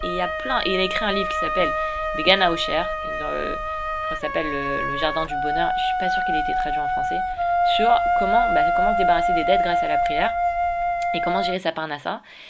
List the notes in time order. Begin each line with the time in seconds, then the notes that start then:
0.00 D#5
4.21 C#5
5.27 F#5
7.36 F5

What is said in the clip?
Et il y a plein. Il a écrit un livre qui s'appelle Begana Osher, dans le, je crois que ça s'appelle le, Jardin du Bonheur. Je suis pas sûre qu'il ait été traduit en français. Sur comment, bah, comment se débarrasser des dettes grâce à la prière et comment gérer sa parnassa.